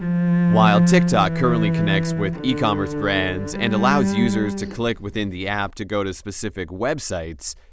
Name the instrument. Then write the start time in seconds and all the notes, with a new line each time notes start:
cello
0.00 F3
1.17 E3
2.36 D3
3.52 G3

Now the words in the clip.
While TikTok currently connects with e commerce brands and allows users to click within the app to go to specific websites,